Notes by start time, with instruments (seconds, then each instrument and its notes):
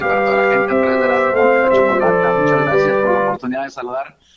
0.00 tuba G3, trombone G4, horn B4, trumpet F5
0.68 tuba C4, horn C5, trumpet E5
0.99 tuba B3
1.32 tuba A3, trombone C4, trumpet F5
1.70 tuba G3, trumpet E5
2.00 tuba F3, trombone A4, trumpet D5
2.36 tuba D3
2.69 tuba G3, trombone G4, horn B4
3.05 trombone F4